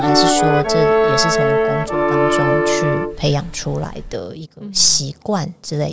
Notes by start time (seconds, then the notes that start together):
0.00 D4 F#4 A4 F#5
0.34 G#4 B4
0.63 A3 A4 C#5 E5
1.86 D3 F4 A4 D5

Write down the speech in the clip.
还是说这也是从工作当中去培养出来的一个习惯之类？